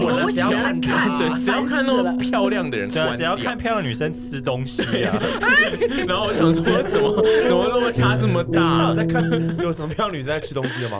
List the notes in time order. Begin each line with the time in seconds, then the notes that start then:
0.00 B3
6.36 E3
6.65 F#3
6.89 G#3
7.17 A3
7.41 B3
7.96 B2
8.48 E3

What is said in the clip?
我喜欢看，对，谁要看那么漂亮的人？对，谁要看漂亮女生吃东西啊？然后我想说，怎么怎么落差这么大？他有在看有什么漂亮女生在吃东西的吗？